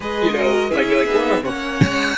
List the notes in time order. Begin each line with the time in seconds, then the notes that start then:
0.00 G#3 G#4 B4 D#5
0.33 F#4 A#4
0.70 C#4 E4 G#4 E5
1.06 B3 D#4
1.44 A#3 C#4 C#5 F#5
1.83 G#3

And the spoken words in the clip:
you know like be like whoa.